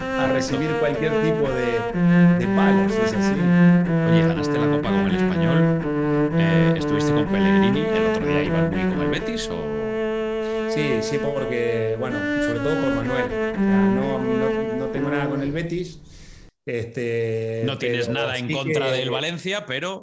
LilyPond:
\new Staff \with { instrumentName = "cello" } { \time 4/4 \tempo 4 = 124 c'4 ais4 a4 ais4 | f4 g4 a8 g8 f4 | e4 d4 g8 fis8 e4 | d4 e4 d4 g4 |
a4 d8 e8 fis8 d8 a4~ | a1~ | a4 d'4 cis'4 b8 a8 | g4 a2 d4 | }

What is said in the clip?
recibir cualquier tipo de, palos, es así. Oye, ganaste la copa con el español, eh, estuviste con Pellegrini, el otro día ibas muy con el Betis o... Sí, sí, porque, bueno, sobre todo por Manuel. O sea, no, no, tengo nada con el Betis. Este, no tienes nada en contra del Valencia, pero.